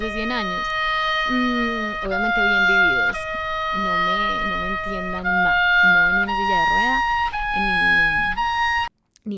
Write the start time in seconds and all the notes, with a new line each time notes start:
0.00 D#5
2.10 F5
3.13 D#5
5.23 F5
6.27 A#5
7.32 G#5
8.36 A#5